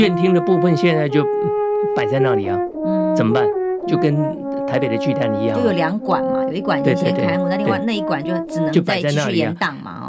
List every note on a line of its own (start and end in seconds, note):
0.01 1.08 F4
1.08 2.16 G#4
2.16 2.43 G4
2.44 2.71 F4
2.74 3.27 D#4
3.27 3.53 G#4
3.53 3.80 F#4
3.82 4.09 F4
4.10 4.34 D#4
4.34 5.97 C#4
5.99 6.53 C4
6.53 7.89 C#4
7.92 8.19 D#4
8.19 8.46 E4
8.47 8.74 D#4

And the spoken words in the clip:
院厅的部分现在就摆在那里啊。嗯，怎么办？就跟台北的巨蛋一样，就有两馆嘛，有一馆已经先开幕，那另外那一馆就只能再继续延档嘛。